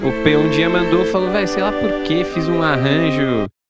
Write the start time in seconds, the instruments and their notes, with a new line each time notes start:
0.00 double bass A3, viola E4, violin A4, clarinet C5
1.14 double bass B3, viola D4, violin G4, clarinet D5
2.30 double bass C4, viola C4, clarinet D#5